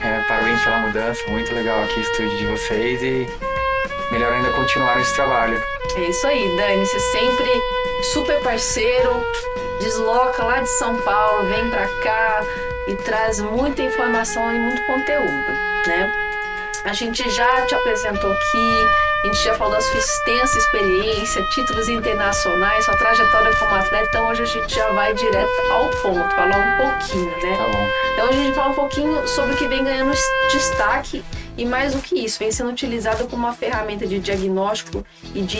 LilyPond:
\new Staff \with { instrumentName = "oboe" } { \time 4/4 \tempo 4 = 62 gis'4 ais'2~ ais'8 c''8 | cis''2 b'2~ | b'4~ b'16 ais'8 b'2~ b'16~ | b'2~ b'16 a'8 gis'4~ gis'16~ |
gis'4.~ gis'16 b'4 d''4~ d''16~ | d''16 c''8 d''4 dis''4 d''4~ d''16~ | d''4. c''8 b'4 g'4 | c''2 b'4 c''4 | }